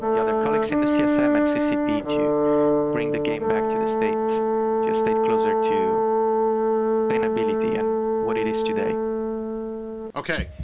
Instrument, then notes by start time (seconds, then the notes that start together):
bassoon
0.00 A3
0.68 D4
2.03 D3
3.39 A3